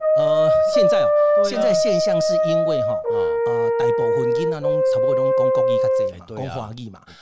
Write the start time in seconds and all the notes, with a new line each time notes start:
0.00 D#5
0.73 D5
1.52 D#5
3.04 A#4
4.61 C5